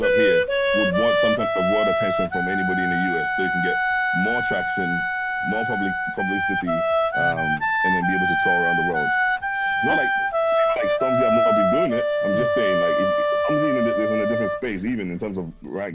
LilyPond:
\new Staff \with { instrumentName = "clarinet" } { \time 4/4 \tempo 4 = 131 b'4 cis''4 d''4 e''4~ | e''4 fis''2.~ | fis''1~ | fis''4. g''4 e''4 fis''8 |
g''8 a''4 g''2 fis''8~ | fis''8 g''2 e''4 d''8 | e''2 d''2~ | d''1 | }